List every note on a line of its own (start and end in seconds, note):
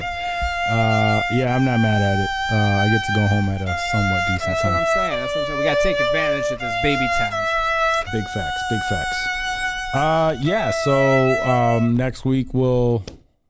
0.00 1.46 F5
1.47 3.66 G5
3.66 4.39 F5
4.40 5.10 E5
5.10 6.57 D5
6.59 7.30 F5
7.30 8.04 E5
8.06 10.43 F#5
10.45 11.91 E5